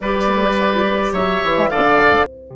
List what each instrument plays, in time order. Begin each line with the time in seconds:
0.00 bassoon G3, clarinet G4, oboe B4, flute D5
1.12 bassoon F#3, oboe C#5, flute E5
1.44 bassoon E3
1.69 bassoon D3, clarinet A4, oboe D5, flute F5